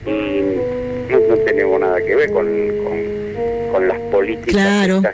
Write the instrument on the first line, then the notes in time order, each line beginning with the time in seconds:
tuba
0.05 C#4
0.55 B3
1.10 A3
2.23 G#3
3.34 A#3